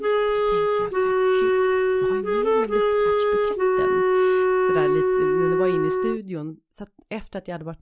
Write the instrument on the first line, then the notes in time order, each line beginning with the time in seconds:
clarinet
0.00 G#4
0.91 F#4
2.23 G#4
2.43 A4
2.68 G#4
3.56 F#4